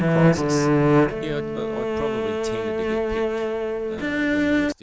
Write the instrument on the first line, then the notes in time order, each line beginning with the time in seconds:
cello
0.00 E3
0.36 D3
1.09 A3
4.00 D4